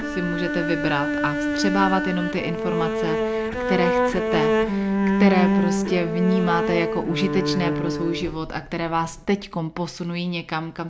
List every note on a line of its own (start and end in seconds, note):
0.00 2.35 D4
2.35 3.52 A3
3.53 4.12 B3
4.14 4.67 A3
4.67 5.84 G3
5.88 7.05 A3
7.05 8.23 D3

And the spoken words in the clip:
si můžete vybrat a vstřebávat jenom ty informace, které chcete, které prostě vnímáte jako užitečné pro svůj život a které vás teďkom posunují někam, kam